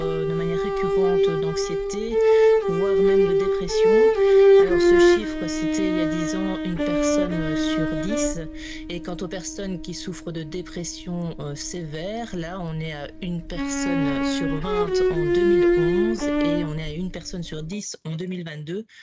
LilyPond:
\new Staff \with { instrumentName = "viola" } { \time 4/4 \tempo 4 = 115 g'1 | a'4 g'2 a'4 | g'4 f'4 dis'2~ | dis'4 d'4 dis'4. d'8 |
dis'1~ | dis'1~ | dis'2 cis'2 | gis'8 fis'8 f'2 d'4 | }